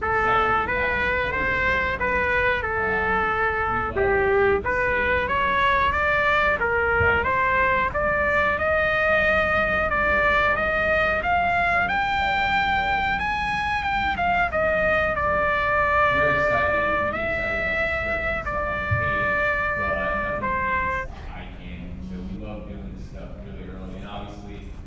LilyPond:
\new Staff \with { instrumentName = "trumpet" } { \time 4/4 \tempo 4 = 91 a'4 b'4 c''4 b'4 | a'2 g'4 b'4 | cis''4 d''4 ais'4 c''4 | d''4 dis''2 d''4 |
dis''4 f''4 g''2 | gis''4 g''8 f''8 dis''4 d''4~ | d''2 e''2 | d''2. c''4 | }